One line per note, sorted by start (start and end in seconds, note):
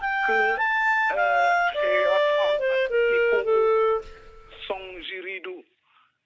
0.00 0.57 G5
0.57 1.15 A5
1.15 1.73 F5
1.73 2.59 D5
2.59 2.88 C5
2.89 3.44 A#4
3.44 4.01 A4